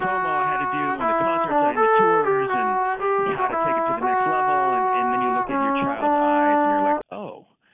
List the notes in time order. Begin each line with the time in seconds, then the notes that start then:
0.00 F#4
1.00 E4
1.49 D4
1.75 A4
2.24 G4
2.49 F#4
2.99 G4
3.37 F#4
3.51 E4
4.01 F#4
5.47 C#4
6.00 D4